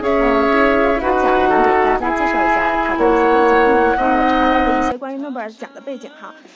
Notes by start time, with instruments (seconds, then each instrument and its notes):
0.00 bassoon C#4, clarinet G#4, oboe C#5, flute E5
1.00 bassoon D#4, clarinet F#4, oboe B4, flute F#5
1.49 oboe A4
2.00 clarinet E4, bassoon E4, oboe G#4, flute G#5
2.97 bassoon A#3, oboe C#5, flute F#5
3.96 bassoon C4, clarinet D#4, oboe D#5